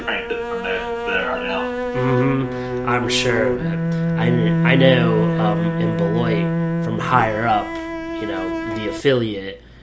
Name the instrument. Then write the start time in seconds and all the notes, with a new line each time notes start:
cello
0.00 A#3
1.19 B3
2.41 B2
3.58 E3
7.23 E4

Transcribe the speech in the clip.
pranked it from there there on out. hmm I'm sure of it. I, I know um, in Beloit from higher up, you know, the affiliate,